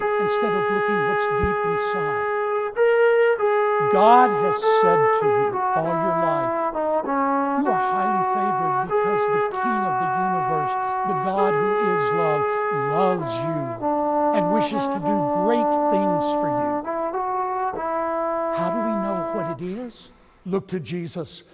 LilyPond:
\new Staff \with { instrumentName = "trombone" } { \time 4/4 \tempo 4 = 98 gis'1~ | gis'8 ais'4 gis'2 a'8~ | a'8 gis'8 fis'8 e'4. dis'8 cis'8~ | cis'8 fis'2 gis'4 fis'8~ |
fis'2~ fis'8 gis'4.~ | gis'4. e'4 d'4. | cis'8 d'2. e'8 | fis'4 e'2. | }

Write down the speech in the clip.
instead of looking what's deep inside. God has said to you all your life, you are highly favored because the King of the universe, the God who is love, loves you and wishes to do great things for you. How do we know what it is? Look to Jesus.